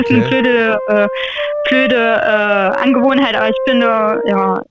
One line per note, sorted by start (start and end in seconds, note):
0.00 0.65 A#4
0.65 1.31 C5
1.35 1.97 D5
1.97 2.62 D#5
2.62 3.28 C#5
3.31 3.96 C5
3.96 4.62 A#4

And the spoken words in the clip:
Ist eine blöde, äh, blöde äh, Angewohnheit, aber ich bin da, ja.